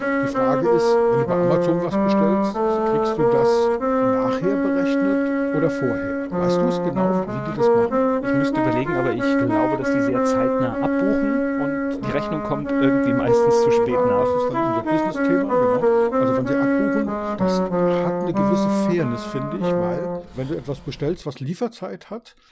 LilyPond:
\new Staff \with { instrumentName = "bassoon" } { \time 4/4 \tempo 4 = 95 cis'8 c'8 ais4 f4 g4 | a4 ais4 c'4 cis'4~ | cis'2 f4 fis8 gis8 | ais8 c'8 cis'8 dis'8 f'8 cis'8 dis'8 cis'8 |
c'4 cis'2 gis4 | cis'4 ais4 b4 e'8 dis'8 | cis'8 b8 ais8 c'8 cis'4 gis8 fis8 | f4 g4 gis4 f4 | }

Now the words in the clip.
Die Frage ist, wenn du bei Amazon was bestellst, kriegst du das nachher berechnet oder vorher? Weißt du es genau, wie die das machen? Ich müsste überlegen, aber ich glaube, dass die sehr zeitnah abbuchen und die Rechnung kommt irgendwie meistens zu spät ja, nach. Das ist dann unser Business-Thema, genau. Also wenn sie abbuchen, das hat eine gewisse Fairness, finde ich, weil wenn du etwas bestellst, was Lieferzeit hat,